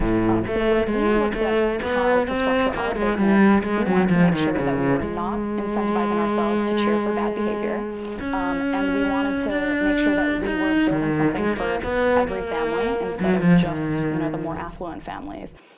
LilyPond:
\new Staff \with { instrumentName = "cello" } { \time 4/4 \tempo 4 = 132 a,4 a4 gis4 a4 | b4 c'4 ais8 gis8 g4 | gis8 fis8 f8 dis8 cis4 gis4~ | gis1~ |
gis2 cis'2~ | cis'4 d'2 dis'4 | dis4 gis8 ais8 b4 ais4~ | ais4 fis8 f8 dis2 | }